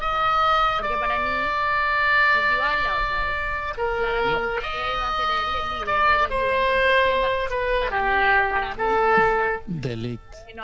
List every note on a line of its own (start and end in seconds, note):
0.00 0.82 D#5
0.82 3.74 D5
3.77 4.61 A#4
4.62 5.86 D#5
5.86 6.28 D5
6.30 7.50 C5
7.50 7.91 B4
7.91 8.74 G4
8.77 9.61 A4